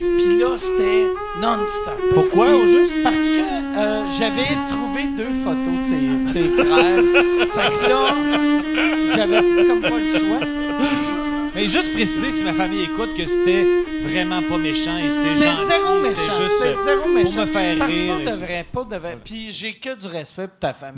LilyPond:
\new Staff \with { instrumentName = "viola" } { \time 4/4 \tempo 4 = 104 f'4 fis'4 gis'4. fis'8 | f'4 dis'4 cis'2~ | cis'4 c'2 f'4~ | f'4 gis'4 d'4 dis'4 |
f'4 dis'4 d'2 | dis'2. f'4 | dis'2 d'4 g'4 | gis'4 g'8 f'8 dis'2 | }